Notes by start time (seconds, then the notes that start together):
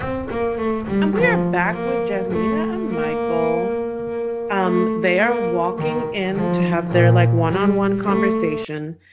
0.00 C4
0.30 A#3
0.58 A3
0.88 G3
1.18 F3
1.74 A#3
2.33 A3
2.91 A#3
4.63 A3
5.21 A#3
5.78 D#3
6.36 F3
6.92 A#2
7.50 G3
8.09 A3